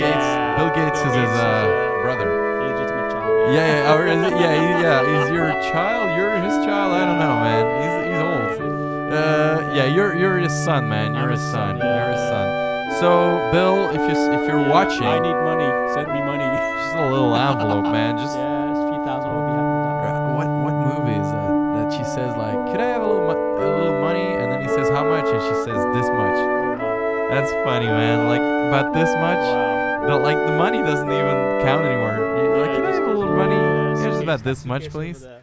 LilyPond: <<
  \new Staff \with { instrumentName = "trumpet" } { \time 4/4 \tempo 4 = 56 d''2. cis''4 | d''4 e''4 fis''4 e''4 | d''2. g''4~ | g''4 fis''4 d''4 e''4 |
fis''1~ | fis''2 e''2 | d''4 e''4 fis''4 g''4 | fis''4 e''2 d''4 | }
  \new Staff \with { instrumentName = "horn" } { \time 4/4 a'4 b'2 a'8. g'16 | fis'8 b'8 a'2.~ | a'2. d''4 | a'2 b'4 a'4~ |
a'1~ | a'4 b'2 a'4 | fis'4 a'2 b'4 | fis'4 b'4 a'8 g'8 fis'4 | }
  \new Staff \with { instrumentName = "trombone" } { \time 4/4 fis'2 e'2 | d'8 g'8 fis'8 e'4 d'4 cis'8 | fis'1 | e'4 d'8 e'8 fis'4 e'4 |
d'1~ | d'2. cis'4 | d'4 e'4 d'2~ | d'2 cis'4 a4 | }
  \new Staff \with { instrumentName = "tuba" } { \time 4/4 d'8 cis'8 b8 a8 gis4 a4 | b4 cis'4 d'4 a4 | d2. b4 | cis'4 d'4 b4 cis'4 |
d'2 d2 | d'8 cis'8 b8 a8 g4 a4 | b4 cis'4 d'4 b4 | a4 g4 a4 d4 | }
>>